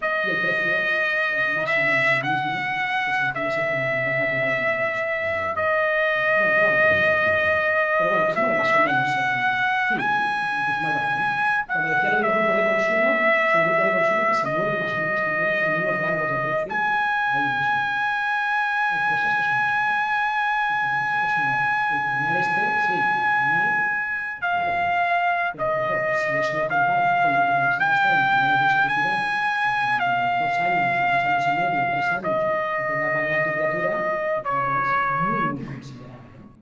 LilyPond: \new Staff \with { instrumentName = "trumpet" } { \time 4/4 \tempo 4 = 54 dis''4. e''8 fis''4 e''4~ | e''4 dis''2~ dis''8 e''8 | fis''4 gis''4. fis''8 e''4~ | e''4 dis''2 gis''4~ |
gis''1~ | gis''2 f''4 dis''4 | f''4 g''4 gis''4 f''4~ | f''4 dis''2 cis''4 | }